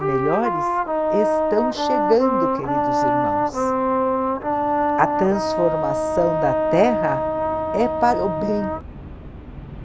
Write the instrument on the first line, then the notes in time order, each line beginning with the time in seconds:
trombone
0.00 G4
0.43 F4
0.86 D#4
1.75 D4
2.18 C4
2.66 D4
3.52 C4
4.41 D4
5.29 D#4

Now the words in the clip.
melhores estão chegando, queridos irmãos. A transformação da terra é para o bem,